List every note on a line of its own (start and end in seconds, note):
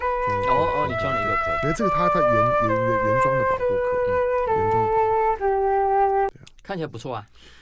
0.00 0.88 B4
0.88 1.78 E5
1.79 2.68 D5
2.68 3.57 C5
3.58 4.47 B4
4.47 5.36 A4
5.39 6.29 G4